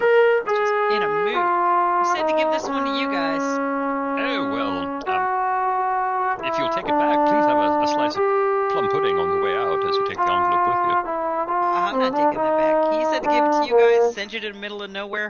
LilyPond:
\new Staff \with { instrumentName = "trombone" } { \time 4/4 \tempo 4 = 136 ais'4 gis'2 f'4~ | f'4 dis'4 cis'2~ | cis'2.~ cis'8 fis'8~ | fis'2~ fis'8 e'4 d'8~ |
d'2~ d'8 g'4.~ | g'2. f'4~ | f'4 e'4 f'4 c'8 d'8 | dis'2 d'4 ais4 | }